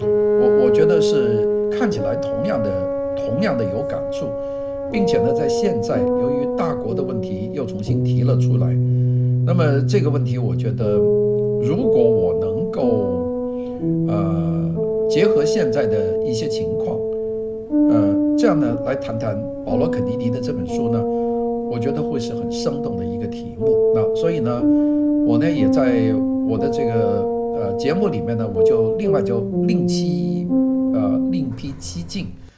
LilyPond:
\new Staff \with { instrumentName = "tuba" } { \time 4/4 \tempo 4 = 61 gis2 cis'2~ | cis'4 ais4 b4 fis4 | b,2. gis4 | a4 b4 e4 a4~ |
a2 d'4 cis'4 | b4 ais2. | a4 d'4 c'4 ais4~ | ais4 a8 g8 f4 c'4 | }